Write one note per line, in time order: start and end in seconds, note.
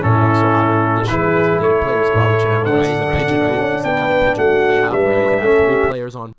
0.00 1.07 A2
0.00 1.05 C#4
0.00 1.09 E4
0.00 1.07 A4
1.07 1.59 E3
1.07 2.66 E4
1.07 1.63 G#4
1.07 1.59 B4
1.59 2.11 A3
1.59 3.85 A4
1.59 2.64 C#5
2.13 2.65 A2
2.64 3.27 D3
2.64 5.42 D4
2.64 3.83 F#5
3.27 3.53 D4
3.59 3.83 C#4
3.83 4.36 B3
3.83 4.37 B4
3.83 4.36 G5
4.37 4.89 A3
4.37 4.89 F#4
4.37 4.90 F#5
4.90 5.40 G3
4.90 5.42 B4
4.90 5.92 E5
5.40 5.92 A3
5.40 5.92 C#4
5.40 5.67 A4
5.67 5.92 G4